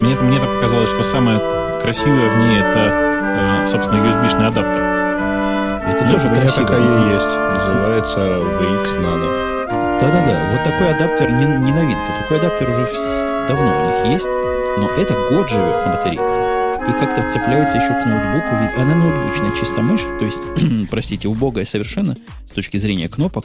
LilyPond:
<<
  \new Staff \with { instrumentName = "flute" } { \time 4/4 \tempo 4 = 93 d''2 e''4 cis''4 | d''4 b'4 a'4 d''4 | e''2 d''2~ | d''2 dis''4 f''4 |
g''2 gis''4 dis''4 | e''4 fis''4 dis''2 | f''4 fis''4 gis''8 fis''16 gis''16 f''4 | dis''4 cis''2. | }
  \new Staff \with { instrumentName = "oboe" } { \time 4/4 b'2. a'4~ | a'4 g'8. fis'16 e'4 a'4 | b'4 a'8 g'8 f'2~ | f'4 b'4 c''4 ais'4~ |
ais'2 c''2 | cis''2 b'2~ | b'4 cis''4 gis'2~ | gis'1 | }
  \new Staff \with { instrumentName = "clarinet" } { \time 4/4 g'2. e'4 | d'2 cis'4 d'4~ | d'4 cis'4 a2~ | a4 g'2 f'4 |
dis'2. gis'4~ | gis'4 fis'2. | gis'4 fis'4 dis'4. cis'8~ | cis'8 c'8 f'2. | }
  \new Staff \with { instrumentName = "bassoon" } { \time 4/4 g2 e4 a8 g8 | fis8 d8 g2 fis4 | g4 a4 d2~ | d4 g4 c'4 d'4 |
dis'4 dis4 gis2 | cis'4 ais4 b2 | ais8 gis8 ais4 c'4 cis'4 | gis4 cis2. | }
>>